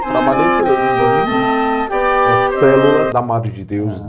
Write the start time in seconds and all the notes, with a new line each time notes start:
0.00 C4 D#4 C5 G#5
0.30 F4 D5
0.63 G4 D#5 G5
0.96 A#3
1.25 A3 C4 A5
1.88 B3 G4 D5 G5
2.50 C4 C5 D#5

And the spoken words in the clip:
Trabalhei com ele em 2001. Uma célula da Madre de Deus ah.